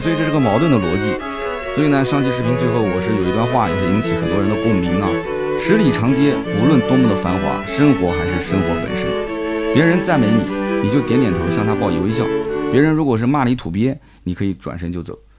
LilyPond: <<
  \new Staff \with { instrumentName = "violin" } { \time 4/4 \tempo 4 = 149 dis''4 e''4 fis''4 e''4~ | e''4 dis''4 cis''2 | dis''4 e''4. d''8 cis''4 | d''8 cis''8 b'2 a'4 |
d''2 e''2 | fis''4 e''4 d''4 cis''4~ | cis''4 d''4 b'4. a'8 | g'2 a'4 fis'4 | }
  \new Staff \with { instrumentName = "violin" } { \time 4/4 c''4 cis''4. c''8 cis''4~ | cis''4 b'2 ais'4 | b'2 a'8 gis'8 a'4~ | a'2 gis'4 e'4 |
a'2 b'4 a'4~ | a'4 gis'4 a'2~ | a'2 g'4 fis'4~ | fis'8 e'8 d'4 e'4 d'4 | }
  \new Staff \with { instrumentName = "viola" } { \time 4/4 gis'2 fis'4 gis'4 | fis'2 gis'4 fis'4~ | fis'4 b4 e'2 | d'8 e'8 fis'4 e'8 d'8 cis'4 |
d'2. cis'4 | d'8 cis'8 b4 fis'4 e'4~ | e'4 d'4. e'8 b4~ | b2 a2 | }
  \new Staff \with { instrumentName = "cello" } { \time 4/4 gis4 cis'4 dis'4 cis'8 b8 | ais4 b4 e4 fis4 | b8 a8 gis8 fis8 e4 a8 gis8 | fis8 e8 d4 e4 a,4 |
f4 fis4 g4 a4 | d4 e4 fis8 gis8 a4~ | a8 g8 fis4 g4 dis4 | e4 b,4 cis4 d4 | }
>>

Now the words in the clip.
所以这是个矛盾的逻辑。所以呢，上期视频最后我是有一段话，也是引起很多人的共鸣啊。十里长街，无论多么的繁华，生活还是生活本身。别人赞美你，你就点点头，向他报以微笑。别人如果是骂你土鳖，你可以转身就走。